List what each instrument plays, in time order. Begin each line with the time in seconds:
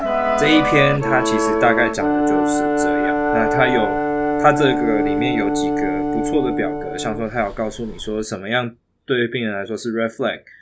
0.00 bassoon G#3, clarinet B3, oboe B4, flute E5
0.50 flute D5
0.99 bassoon A3, clarinet E4, oboe A4, flute C#5
1.95 bassoon D3, clarinet D4, flute F#5